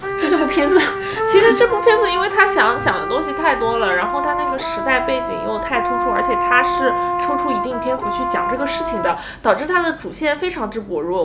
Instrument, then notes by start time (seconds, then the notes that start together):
trombone
0.02 G4
1.16 A4
1.42 G4
1.69 F4
2.29 G4
4.00 F4
4.59 E4
5.73 F4
7.69 E4
8.01 F4
8.57 E4